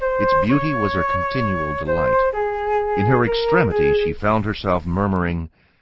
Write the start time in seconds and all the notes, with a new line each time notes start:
0.00 C5
0.48 C#5
1.86 C5
2.33 G#4
3.24 A#4
3.69 G#4